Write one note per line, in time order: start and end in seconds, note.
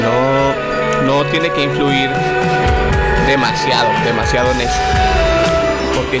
0.00 0.54 E5
0.54 1.12 D#5
1.16 1.73 C#5
1.74 2.88 F#5
2.88 3.46 G#5
3.46 4.03 A5
4.03 4.60 G#5
4.62 5.16 F#5
5.16 5.74 E5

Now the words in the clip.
no, no tiene que influir demasiado, demasiado en eso. Porque